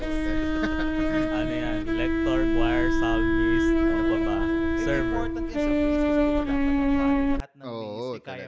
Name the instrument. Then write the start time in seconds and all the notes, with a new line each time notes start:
viola
0.00 D#4
1.85 E4
5.53 D4
6.45 C#4